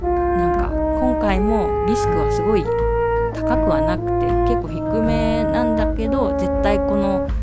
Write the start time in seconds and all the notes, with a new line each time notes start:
0.01 F4
0.68 D#4
1.33 G#4
2.65 A#4
3.32 D#4
3.97 F4
4.66 D#4
5.97 C#4